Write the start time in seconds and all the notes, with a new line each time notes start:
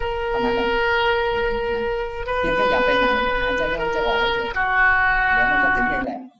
0.00 A#4
2.26 B4
3.78 A#4
4.54 F#4